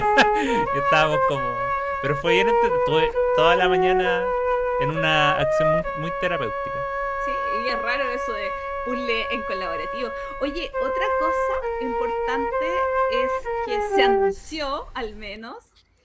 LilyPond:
\new Staff \with { instrumentName = "flute" } { \time 4/4 \tempo 4 = 134 gis'4 ais'8 cis''4 c''8 cis''4~ | cis''4 ais'4 b'8 ais'8 b'4 | fis'4 b'2 cis''4 | dis''4 cis''2.~ |
cis''1~ | cis''1 | c''2 ais'2 | c''2 ais'8 gis'8 g'4 | }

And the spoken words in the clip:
y estábamos como. Pero fue bien. Tuve toda la mañana en una acción muy, muy terapéutica. Sí, y es raro eso de puzzle en colaborativo. Oye, otra cosa importante es que se anunció, al menos,